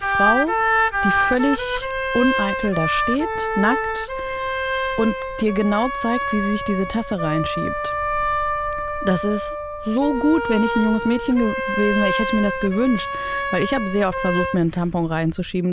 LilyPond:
\new Staff \with { instrumentName = "oboe" } { \time 4/4 \tempo 4 = 132 g'4 a'4 g'4 a'8 b'8 | c''2 d''4 a'4~ | a'4 c''2. | cis''2.~ cis''8. d''16~ |
d''1~ | d''2 ais'2~ | ais'4 c''2. | cis''2. c''4 | }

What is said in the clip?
Frau, die völlig uneitel da steht, nackt und dir genau zeigt, wie sie sich diese Tasse reinschiebt. Das ist so gut, wenn ich ein junges Mädchen gewesen wäre. Ich hätte mir das gewünscht, weil ich habe sehr oft versucht, mir einen Tampon reinzuschieben,